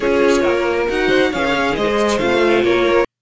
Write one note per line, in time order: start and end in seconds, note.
0.00 0.44 C#4
0.00 0.88 F4
0.00 0.42 G#4
0.00 0.86 C#5
0.42 0.88 A#3
0.42 1.07 A#4
0.88 1.32 D#4
0.88 1.32 F#4
0.88 1.33 F#5
1.07 1.29 C5
1.30 1.76 C#4
1.30 2.19 G#4
1.30 1.74 C#5
1.30 1.75 F5
1.75 2.20 G#3
1.75 2.64 C5
1.75 2.18 D#5
2.18 2.64 A3
2.18 3.05 F4
2.18 2.61 F5
2.64 3.05 A#3
2.64 3.05 A#4
2.64 3.05 C#5